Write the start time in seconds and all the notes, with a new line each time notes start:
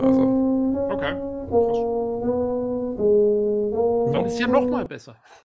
0.00 C4
0.73 C#4
1.51 A#3
2.21 B3
2.97 G#3
3.72 A#3
4.47 B3